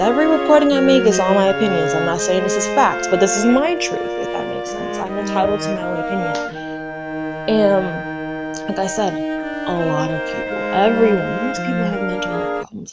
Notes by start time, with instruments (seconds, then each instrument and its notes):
0.00 cello C#4, horn F4, clarinet G#4 C#5
0.70 cello F#3, horn F#4, clarinet A#4
1.08 clarinet C5 D#5
1.43 cello C#3, horn G#4, clarinet C#5 F5
2.14 cello G#3, clarinet C5 D#5
2.87 cello A3, horn F4, clarinet F5
3.58 cello A#3, clarinet A#4 D5
4.70 cello G#3
5.06 cello G3, horn D#4, clarinet D#5
5.42 cello D#3
5.76 cello A#3, clarinet F5
6.14 horn D4
6.50 cello D#3, horn D#4, clarinet G5
8.68 cello D#4
9.41 cello D4
9.76 cello C4, clarinet C5
10.10 cello A#3
10.47 cello G#3, clarinet F5
10.82 cello G3
11.19 cello G#3
11.56 cello F3
11.92 cello A#3, horn D4, clarinet A#4
12.30 clarinet G#4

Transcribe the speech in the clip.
Every recording I make is all my opinions. I'm not saying this is facts, but this is my truth, if that makes sense. I'm entitled to my own opinion. And like I said, a lot of people, everyone, most people have mental health problems.